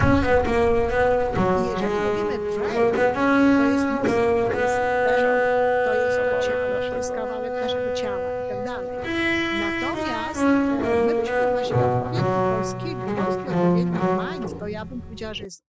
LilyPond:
\new Staff \with { instrumentName = "double bass" } { \time 4/4 \tempo 4 = 133 cis'8 b8 ais4 b4 fis4 | gis2 ais8 b8 cis'4~ | cis'4 ais4 b2~ | b1~ |
b1 | e'2 dis'4 cis'4 | ais4 b4 b,4 fis4~ | fis4 gis16 fis8. f4 fis4 | }